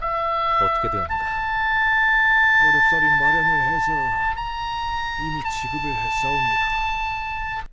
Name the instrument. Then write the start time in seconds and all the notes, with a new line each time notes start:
oboe
0.00 E5
1.09 A5
4.36 A#5
5.44 A5